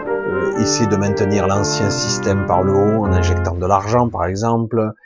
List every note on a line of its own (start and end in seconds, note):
0.00 0.54 G3
0.00 0.25 D4
0.00 0.54 A#4
0.07 0.30 A#3
0.30 0.51 C4
0.30 0.79 G4
0.51 1.04 D3
0.51 1.00 D4
0.51 1.03 A4
0.79 1.03 F#4
1.03 1.51 G3
1.03 1.51 A#3
1.03 2.51 D4
1.03 1.54 G4
1.51 1.76 D3
1.51 2.00 A3
1.51 2.51 F4
1.79 2.03 C3
2.01 2.27 B2
2.01 3.00 G3
2.27 2.51 G2
2.51 3.00 C3
2.51 3.52 C4
2.51 3.01 E4
3.03 3.52 F2
3.03 3.52 G#3
3.03 3.53 F4